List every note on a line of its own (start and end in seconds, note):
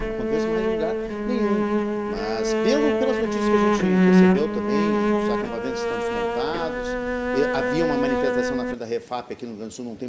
0.00 1.09 A3
1.09 2.16 G#3
2.16 3.24 A3
3.24 3.79 G#3
3.81 4.36 F#3
4.36 5.44 G#3
5.44 6.54 A#3
6.57 8.74 B3